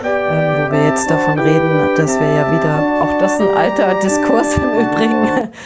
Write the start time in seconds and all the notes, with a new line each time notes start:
0.00 B3 G4 D5 G5
0.68 C4 E5 A5
1.05 D4 F#4 C5
1.36 E4 G4 B4 G5
1.70 D4
2.05 C4 E5 A5
2.72 D4 F#4 D5
3.39 G3 G4 A#5
4.07 D4 A5
4.76 F#4
5.10 C5